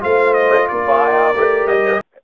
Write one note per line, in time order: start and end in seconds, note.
0.00 0.70 A3
0.00 1.33 F4
0.00 0.68 C5
0.00 0.33 F5
0.33 0.67 D#5
0.68 1.34 A#3
0.68 2.01 A#4
0.68 1.67 D5
1.34 1.67 A3
1.34 2.01 G4
1.67 2.00 G3
1.67 2.00 D#5